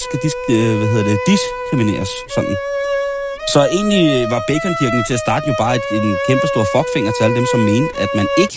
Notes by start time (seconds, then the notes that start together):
0.00 B4
2.29 C#5
3.39 D#5
4.52 E5
5.11 D#5
5.67 C#5
6.79 B4
7.93 C#5